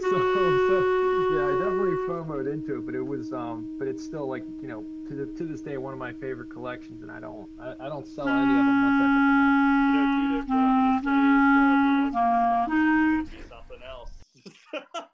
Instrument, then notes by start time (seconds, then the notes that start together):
clarinet
0.00 F#4
2.19 D#4
8.23 C#4
10.46 C4
11.02 C#4
12.12 A#3
12.67 D#4